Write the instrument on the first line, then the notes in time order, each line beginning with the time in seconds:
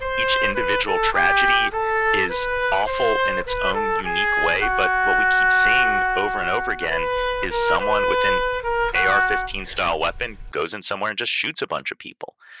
oboe
0.00 C5
0.54 B4
0.86 A4
1.13 G4
1.72 A4
2.29 B4
2.85 C5
3.46 B4
3.73 A4
4.04 G#4
4.59 F#4
6.89 B4
7.50 A#4
7.79 B4
8.63 A#4
8.93 F#4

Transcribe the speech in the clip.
each individual tragedy is awful in its own unique way. But what we keep seeing over and over again is someone with an AR-15 style weapon goes in somewhere and just shoots a bunch of people.